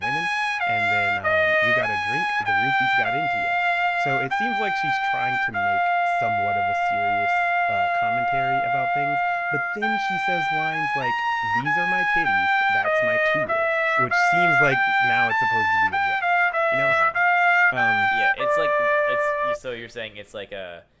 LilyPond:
\new Staff \with { instrumentName = "trumpet" } { \time 4/4 \tempo 4 = 98 gis''4 f''4 dis''4 gis''4 | g''4 f''2 g''4~ | g''4 f''2.~ | f''1 |
g''4. gis''8 ais''4 gis''4 | g''4 dis''4 e''4 f''4 | g''4 a''4 g''8 f''8 e''4 | f''4 g''4 d''2 | }